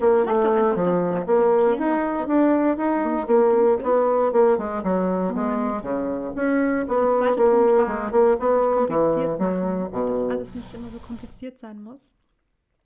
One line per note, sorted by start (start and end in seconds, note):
0.00 0.25 A#3
0.26 0.75 A3
0.75 1.26 F3
1.26 1.77 A#3
1.78 2.27 D#4
2.27 2.77 D4
2.77 3.27 D#4
3.27 3.78 A#3
3.83 4.32 B3
4.32 4.57 A#3
4.57 4.83 G#3
4.83 5.34 F#3
5.34 5.82 G#3
5.82 6.33 C#3
6.35 6.86 C#4
6.88 7.36 B3
7.36 7.86 A#3
7.86 8.11 G#3
8.11 8.36 A#3
8.39 8.88 B3
8.88 9.38 E3
9.38 9.89 F#3
9.91 10.42 B2